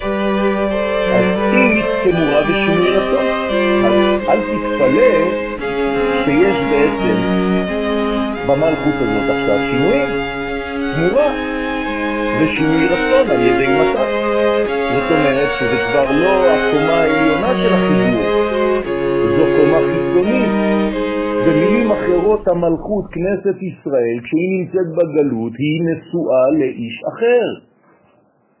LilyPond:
<<
  \new Staff \with { instrumentName = "violin" } { \time 4/4 \tempo 4 = 86 d''2. g''4 | dis''4 d''4 c''2 | f''2 dis''2 | f''2.~ f''8 fis''8 |
gis''2 fis''4 f''4 | dis''4 f''4 fis''4 gis''8 fis''8 | f''4 dis''2 cis''4~ | cis''4 dis''4 c''2 | }
  \new Staff \with { instrumentName = "violin" } { \time 4/4 b'4 c''4 b'8 c''8 d''4~ | d''8 c''4 b'8 c''2 | gis'4 ais'2 gis'4~ | gis'1~ |
gis'4 c''4 ais'4 gis'8 ais'8 | c''4 cis''2 dis''4~ | dis''8 cis''4. c''4 gis'4~ | gis'4 ais'4 gis'2 | }
  \new Staff \with { instrumentName = "viola" } { \time 4/4 g'4 a'2 g'4~ | g'4 f'4 dis'2 | cis'2. c'4 | cis'1 |
dis'2 cis'8 dis'8 f'8 fis'8 | gis'2 ais'4 gis'4~ | gis'8 ais'16 b'16 ais'4 gis'8 fis'8 f'4~ | f'4 dis'2. | }
  \new Staff \with { instrumentName = "cello" } { \time 4/4 g4. fis8 g8 a8 b8 g8 | c'4 g4 gis2 | cis'8 c'8 ais8 gis8 fis4 gis4 | cis2. cis'4 |
c'4 gis4 ais8 c'8 cis'4 | gis4 cis'8 c'8 ais4 c'4 | cis'4 fis4 gis4 cis4~ | cis4 g4 gis2 | }
>>